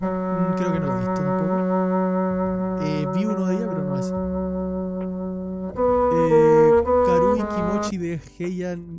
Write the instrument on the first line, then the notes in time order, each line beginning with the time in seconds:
bassoon
0.01 F#3
5.74 B3
6.28 A#3
6.83 B3
7.36 G#3